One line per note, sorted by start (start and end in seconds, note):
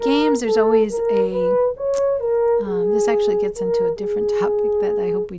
0.00 0.44 A#4
0.45 0.89 A4
0.89 1.30 A#4
1.30 1.74 B4
1.76 2.20 C#5
2.20 2.64 A#4
2.64 3.52 G#4
3.55 3.96 A#4
3.96 5.28 G#4